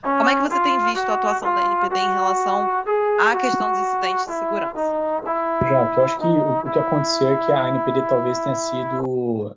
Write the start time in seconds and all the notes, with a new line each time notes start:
0.04 C#4
0.50 F4
0.95 F#4
1.44 F4
1.90 F#4
2.86 G#4
3.33 F#4
4.28 E4
4.75 D#4
5.26 E4
6.19 D#4
6.65 E4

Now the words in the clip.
Como é que você tem visto a atuação da NPD em relação a questão dos incidentes de segurança. Já eu acho que o, o, que aconteceu é que a ANPD talvez tenha sido